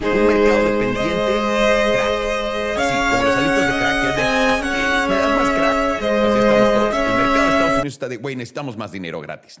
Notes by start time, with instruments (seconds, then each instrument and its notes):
0.00 cello G#3, viola D#4, violin G#4 C5
0.91 viola G#4, violin C5 D#5
2.75 cello C#4, violin C#5 F5
3.24 violin F#5
3.70 violin D#5
4.16 cello C4, violin G#5
4.58 cello C#4, violin C#5 F#5
5.08 violin E5
5.99 cello G#3, violin C5 D#5
6.92 cello C#4, violin C#5 E5